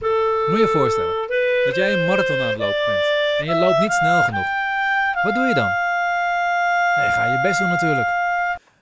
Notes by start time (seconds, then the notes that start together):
0.01 A4
1.29 B4
1.71 C5
2.59 D5
3.47 E5
3.88 F5
4.31 G5
5.14 F5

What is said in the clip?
Moet je je voorstellen dat jij een marathon aan het lopen bent en je loopt niet snel genoeg. Wat doe je dan? Nee, ga je best doen natuurlijk.